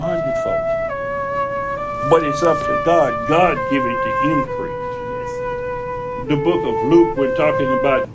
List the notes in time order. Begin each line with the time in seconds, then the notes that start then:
0.00 E5
0.89 C#5
1.76 D5
3.55 C5
4.46 B4
6.25 A4
7.16 C5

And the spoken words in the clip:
hundredfold. But it's up to God. God give it the increase the book of Luke, we're talking about